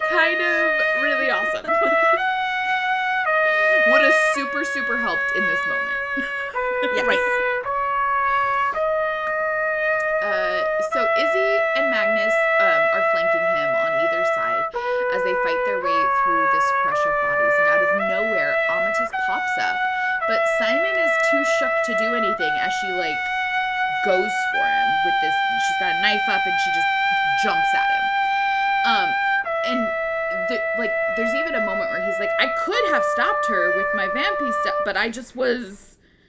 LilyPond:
\new Staff \with { instrumentName = "trumpet" } { \time 4/4 \tempo 4 = 55 dis''4. e''8 fis''4 dis''4 | cis''2 b'4 cis''4 | dis''2 e''2~ | e''4. b'4 cis''4 d''8~ |
d''8 e''4 fis''4 e''4.~ | e''8 fis''2 g''4.~ | g''2. e''4~ | e''2 d''2 | }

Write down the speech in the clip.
kind of really awesome. Would have super, super helped in this moment. Yes. Right. Uh, so Izzy and Magnus um, are flanking him on either side as they fight their way through this crush of bodies. And out of nowhere, Amatis pops up, but Simon is too shook to do anything as she like goes for him with this. She's got a knife up and she just jumps at him. Um, and the, like, there's even a moment where he's like, "I could have stopped her with my vampy stuff, but I just was."